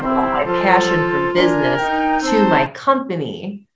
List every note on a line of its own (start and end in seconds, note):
0.00 0.46 C3
0.00 0.44 C4
0.00 0.45 E4
0.00 1.33 C5
0.45 1.34 F3
0.45 1.78 F4
0.45 1.34 A4
1.34 1.79 D4
1.34 2.23 A#4
1.34 1.77 G#5
1.77 2.66 D#4
1.77 2.21 D#4
1.77 2.22 G5
2.21 2.65 C4
2.21 2.66 C5
2.21 2.66 A5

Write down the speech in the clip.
brought my passion for business to my company.